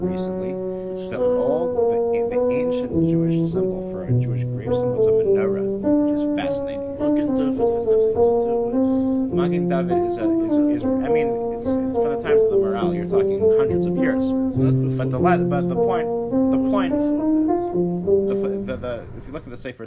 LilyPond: \new Staff \with { instrumentName = "tuba" } { \time 4/4 \tempo 4 = 103 fis2 b4 ais4 | b4 e4 fis4 b,4 | b8 a8 g4 d'4 cis'4 | d'8 c'8 ais8 a8 ais4 c'4 |
f4 f'8 e'8 d'8 c'8 ais4 | c'8 ais8 a8 g8 f8 g8 a8 f8 | c'4 c4 f4 ais4 | c'4 d'8 dis'8 f'8 f8 g4 | }